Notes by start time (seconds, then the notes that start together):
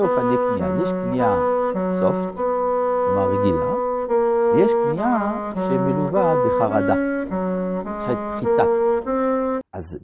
0.01 B3
0.58 F#3
1.17 B3
1.73 F#3
2.35 B3
4.08 A#3
4.96 G#3
5.54 F#3
6.13 B3
6.67 C#4
7.30 F#3
7.83 G#3
8.43 A#3
9.05 C4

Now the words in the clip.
אופני כניעה. יש כניעה סופט, כלומר רגילה, ויש כניעה שמלווה בחרדה, חיטת. אז